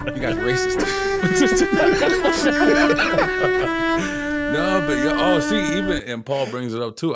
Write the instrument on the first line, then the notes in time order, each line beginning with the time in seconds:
cello
0.00 D4
0.21 E4
0.37 F#4
0.82 G4
1.19 F#4
1.59 G4
2.01 F#4
2.20 E4
2.39 D4
3.00 E4
3.22 F#4
3.63 E4
3.99 D4